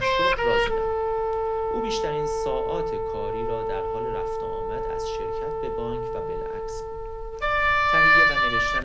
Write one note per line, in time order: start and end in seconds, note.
0.00 0.35 C5
0.37 0.69 A#4
0.69 7.40 A4
7.40 8.81 D5